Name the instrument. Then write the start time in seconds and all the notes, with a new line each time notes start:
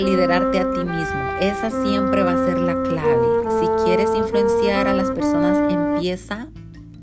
bassoon
0.00 C4
0.86 G4
1.69 C4
3.02 A#3
3.43 A3
4.31 A#3
4.72 C4
5.18 D4